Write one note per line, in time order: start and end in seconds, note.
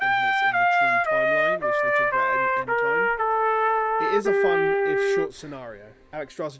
0.00 0.53 G5
0.53 1.05 F5
1.05 1.58 D#5
1.61 2.11 D5
2.11 2.65 C5
2.67 3.18 A#4
3.18 4.24 A4
4.24 5.30 G4